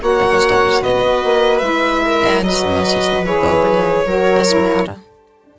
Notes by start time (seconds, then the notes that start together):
0.00 A#3 F#4 C#5 F#5
0.81 B3 B4 D#5
1.24 A#3
1.58 G#3 E4 E5
2.05 A#4
2.41 F#3 F#4 B4 D#5
3.24 E3 G#4 C#5
4.05 F#3 F#4 A#4
4.46 E4